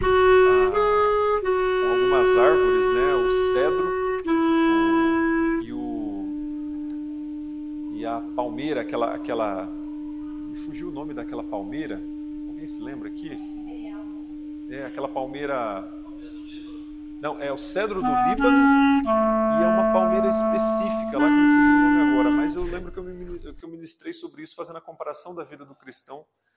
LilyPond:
\new Staff \with { instrumentName = "clarinet" } { \time 4/4 \tempo 4 = 85 fis'4 gis'4 fis'2~ | fis'2 e'2 | d'1~ | d'1~ |
d'1~ | d'1~ | d'4. b8 cis'4 a4~ | a2 d'2 | }